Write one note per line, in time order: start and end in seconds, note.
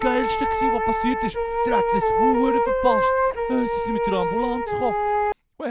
0.00 1.31 A4
1.34 2.00 A#4
2.00 2.33 A4
2.33 2.65 A#4
2.65 3.32 C5
3.35 4.67 A#4
4.67 5.32 G#4